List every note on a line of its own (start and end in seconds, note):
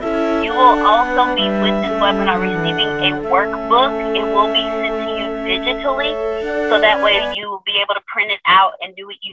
0.00 0.47 C#4
0.00 0.48 E4
0.00 0.93 A4
0.00 0.46 E5
0.47 0.93 D4
0.47 1.83 D4
0.47 1.37 F#5
0.93 1.37 B3
0.93 1.85 B4
1.37 1.83 G3
1.37 2.29 E5
1.83 2.09 A3
1.83 2.29 C#4
1.83 5.96 A4
2.09 2.32 G3
2.29 2.54 F#3
2.29 3.21 F#5
2.35 3.26 D4
2.54 2.77 E3
2.78 3.22 D3
3.22 6.41 A3
3.22 6.00 C#4
3.22 6.44 E5
5.96 6.91 A4
5.96 6.42 C#5
6.41 6.87 D4
6.41 7.35 D5
6.41 6.89 F#5
6.88 7.11 C#4
6.88 7.35 B4
6.88 7.12 G#5
7.12 7.35 B3
7.12 7.21 A5
7.21 7.32 G#5